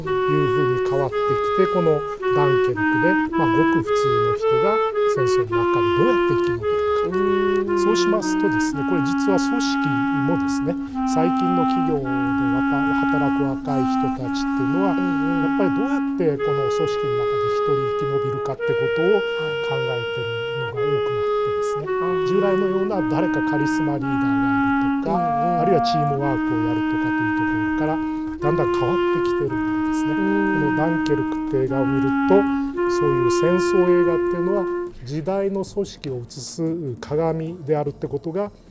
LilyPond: \new Staff \with { instrumentName = "clarinet" } { \time 4/4 \tempo 4 = 55 fis'4 gis'4 fis'8 dis'8 e'8 gis'8 | a'8 gis'16 fis'16 f'4 gis'8 fis'8 f'8 dis'8 | cis'2 c'4 cis'4~ | cis'8 c'8 cis'2 gis'4~ |
gis'4 ais'2 gis'4 | fis'4 dis'4 cis'4 ais4 | dis'2 f'4 dis'4~ | dis'4 cis'4 f'2 | }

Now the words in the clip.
いうふうに変わってきてこのダンケルクで、まあ、ごく普通の人が戦争の中でどうやって生き延びるかと。そうしますとですねこれ実は組織もですね最近の企業で働く若い人たちっていうのは、やっぱりどうやってこの組織の中で一人生き延びるかってことを考えてるのが多くなってですね、従来のような誰かカリスマリーダーがいるとか、あるいはチームワークをやるとかというところからだんだん変わってきてるんでですね、このダンケルクって映画を見るとそういう戦争映画っていうのは時代の組織を映す鏡であるってことが